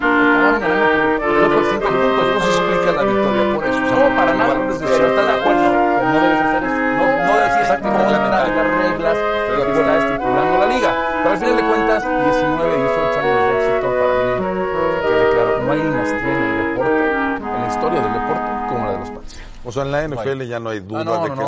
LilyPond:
<<
  \new Staff \with { instrumentName = "flute" } { \time 4/4 \tempo 4 = 100 ais'2 d''4 dis''4 | d''2 c''2 | dis''4 f''4 g''4 gis''4 | f''4 dis''4 c''4 dis''4 |
e''4 fis''4 gis''4 fis''4~ | fis''4 e''4 fis''8 e''8 dis''4 | cis''4 dis''4 b'4 ais'4~ | ais'4 gis'2. | }
  \new Staff \with { instrumentName = "oboe" } { \time 4/4 f'4 g'4 a'8 b'8 c''4~ | c''4 b'4 g'2 | c''4. ais'4. gis'4~ | gis'4 ais'4 gis'4 c''4 |
cis''4 b'2 cis''4 | b'4 cis''2 b'4 | ais'2~ ais'8 gis'4. | g'4 dis'2. | }
  \new Staff \with { instrumentName = "clarinet" } { \time 4/4 d'4 dis'4 f'4 g'4 | gis'4 g'8 f'8 dis'2 | g'4 f'4 dis'2 | cis'4 ais4 dis'4 gis'4~ |
gis'4 fis'4 e'8 dis'8 e'4 | dis'4 gis'4 fis'2~ | fis'4 g'4 dis'4 e'4 | dis'8 cis'8 b2. | }
  \new Staff \with { instrumentName = "bassoon" } { \time 4/4 ais4 dis4 d4 c4 | f4 g4 c2 | c'4 d'4 dis'4 c'4 | cis'4 g4 gis2 |
cis'4 dis'4 e'4 a4 | b2 ais4 b4 | fis8 e8 dis4 gis4 cis4 | dis4 gis2. | }
>>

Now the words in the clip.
acabaron ganando por 35 Pero, puntos. pues, no una se explica así. la victoria por eso. o sea, no, por- para por nada. balones Pero estás de acuerdo. No, pero no debes hacer eso. No, No, no, no, debes ir en contra de las reglas Estoy de que acuerdo. está estipulando la liga. Pero al final de cuentas, 19, 18 años de éxito, para mí, que quede claro, no hay dinastía en el deporte, en la historia del deporte, como la de los Pats. O sea, en la No NFL ya no hay duda no, de no, que no,